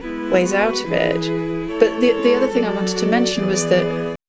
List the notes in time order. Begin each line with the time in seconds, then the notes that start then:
0.00 G#3 B3 E4 B4
0.44 F#4
0.84 E3 E4 G#4
1.66 A3 A4 C#5
2.10 G#3
2.50 F#3 F#4 D5
3.34 E3 B3 G#4